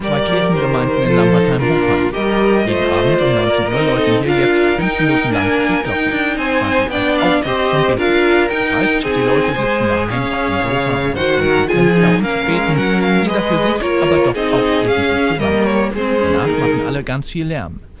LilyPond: <<
  \new Staff \with { instrumentName = "violin" } { \time 4/4 \tempo 4 = 113 d''4 c''2 ais'4 | dis''2 d''4 dis''4 | f''4 g''4 gis''4 g''4 | gis''4 g''8 f''8 dis''4 f''4 |
g''4 gis''2 f''4~ | f''4 fis''4 gis''4 f''4 | fis''8 f''8 dis''4 cis''4 dis''4 | f''4 dis''8 cis''8 c''4 ais'4 | }
  \new Staff \with { instrumentName = "violin" } { \time 4/4 ais'2 a'4 f'4 | ais'4 c''4. ais'4 a'8 | ais'1 | c''4 d''4 c''4 ais'4~ |
ais'4 gis'4 c''4 cis''4~ | cis''4 c''8 ais'8 gis'4 ais'4~ | ais'4 b'4 ais'4 gis'4~ | gis'4 ais'4 gis'2 | }
  \new Staff \with { instrumentName = "viola" } { \time 4/4 g'2 f'8 dis'8 d'4 | g'4 f'2 dis'4 | f'4 dis'4 d'4 dis'4~ | dis'4 d'4 g'4 f'4 |
dis'2 gis'2~ | gis'4 fis'4 f'8 dis'8 cis'4~ | cis'4 gis'4 f'4 dis'4 | cis'4 ais4 c'8 cis'8 dis'4 | }
  \new Staff \with { instrumentName = "cello" } { \time 4/4 g8 f8 dis4 f4 ais,4 | g4 a4 ais4 c'4 | d'4 dis'4 ais4 dis'8 d'8 | c'4 b4 c'4 d'4 |
dis'4 c'4 gis4 cis'4 | cis4 dis4 f4 ais8 gis8 | fis4 gis4 ais4 c'4 | cis'4 g4 gis4 dis4 | }
>>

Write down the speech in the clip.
zwei Kirchengemeinden in Lampertheim-Hofheim. Jeden Abend um 19 Uhr läuten hier jetzt fünf Minuten lang die Glocken, quasi als Aufruf zum Beten. Das heißt, die Leute sitzen daheim auf dem Sofa oder stehen am Fenster und beten, jeder für sich, aber doch auch irgendwie zusammen. Danach machen alle ganz viel Lärm.